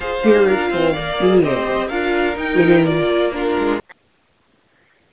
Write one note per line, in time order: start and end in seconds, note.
0.00 0.22 F4
0.00 0.24 G#4
0.00 0.46 C5
0.00 1.42 F5
0.24 0.46 D#4
0.24 0.48 G4
0.46 0.70 D4
0.46 0.95 F4
0.46 0.70 A#4
0.70 0.94 C4
0.70 0.92 C5
0.92 1.42 A#3
0.92 1.19 A#4
0.92 1.40 D5
1.19 1.43 G#4
1.42 1.89 C4
1.42 1.91 G4
1.42 1.87 C5
1.42 1.88 D#5
1.87 2.37 D4
1.87 2.34 F4
1.87 3.30 A#4
1.87 2.36 F5
2.34 2.82 D#4
2.34 2.84 D#4
2.34 2.85 G5
2.85 3.57 A#3
2.85 3.32 F4
2.85 3.32 D5
3.32 3.79 D4
3.32 3.80 F4
3.32 3.79 A#4
3.58 3.80 G#3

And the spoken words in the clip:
spiritual being. It is.